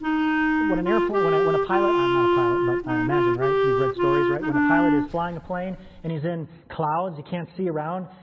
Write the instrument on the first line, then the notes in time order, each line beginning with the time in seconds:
clarinet
0.00 D#4
0.82 F4
1.10 G4
1.68 F4
2.84 D#4
3.08 F4
3.38 G4
3.95 F4
4.39 D#4
4.50 D4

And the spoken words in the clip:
when an airplane, when a, when a pilot, I'm not a pilot, but I imagine, right? You've read stories, right? When a pilot is flying a plane and he's in clouds, he can't see around,